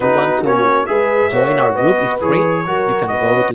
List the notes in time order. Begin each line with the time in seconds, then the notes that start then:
0.00 B3 D#4 F#4 B4
0.43 A#3 C#4 C#5
0.86 G#3 G#4 B4 E5
1.30 A#3 F#4 C#5
1.73 B3 B4 D#5
2.20 E3 G#4 C#5
2.65 F#3 F#4 A#4
3.07 B3 B4 D#5
3.32 C#4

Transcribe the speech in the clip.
you want to join our group is free. You can go to